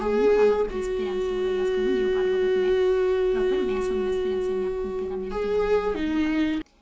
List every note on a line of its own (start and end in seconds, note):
0.00 0.66 G#4
0.70 5.31 F#4
5.31 5.94 G#4
5.94 6.60 D#4